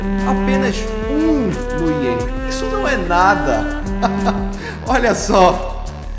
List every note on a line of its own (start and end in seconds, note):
0.00 0.71 G3
0.71 1.48 A3
1.54 2.28 B3
2.28 3.05 C4
3.07 3.82 D4
3.82 4.59 G3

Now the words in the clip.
apenas um no IEM. Isso não é nada. Olha só,